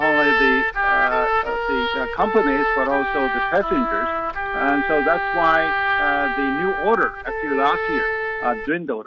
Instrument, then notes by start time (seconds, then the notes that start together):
oboe
0.00 A4
0.74 G4
1.10 A4
1.45 A#4
2.18 A4
2.89 G4
3.60 E4
4.34 G4
7.26 A4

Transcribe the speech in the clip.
only the uh, the companies but also the passengers, and so that's why uh the new order actually last year dwindled